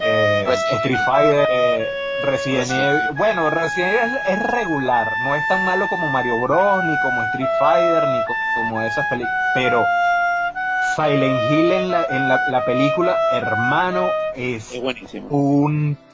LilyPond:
\new Staff \with { instrumentName = "clarinet" } { \time 4/4 \tempo 4 = 134 dis''4 e''4 fis''8 e''8 dis''4 | cis''2 fis''4 gis''4~ | gis''2. a''4~ | a''2~ a''8 fis''4.~ |
fis''8 e''2 a''4 gis''8~ | gis''8 fis''4 f''2 fis''8~ | fis''8 dis''2 e''8 fis''4 | dis''4 e''4 fis''4 dis''4 | }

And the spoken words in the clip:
Eh, Street Fighter, eh, Resident, Evil. Bueno, Resident Evil es, regular, no es tan malo como Mario Bros, ni como Street Fighter, ni como esas películas. Pero Silent Hill en la, en la, película, hermano, es, un